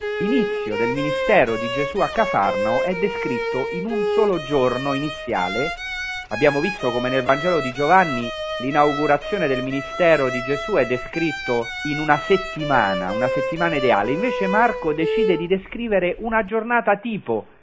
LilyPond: \new Staff \with { instrumentName = "violin" } { \time 4/4 \tempo 4 = 124 gis'4. ais'8 c''4 cis''4 | dis''8 cis''8 c''4 ais'2 | gis'4 dis''2 f''4 | fis''4 gis''4 dis''4 e''4 |
fis''8 e''8 dis''4 e''4 dis''4 | e''2. g''4 | fis''4 e''4 d''4 c''4 | d''4 b'2 a'4 | }